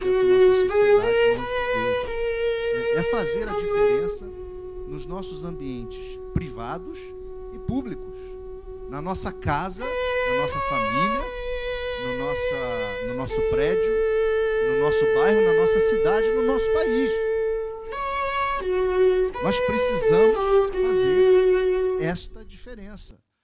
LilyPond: \new Staff \with { instrumentName = "viola" } { \time 4/4 \tempo 4 = 87 fis'4 gis'8 ais'8 b'4 ais'4~ | ais'4 gis'4 fis'2~ | fis'1~ | fis'2~ fis'16 b'4 cis''8.~ |
cis''16 b'2. a'8.~ | a'1~ | a'2 cis''4 fis'4 | b'4 a'8 g'8 fis'2 | }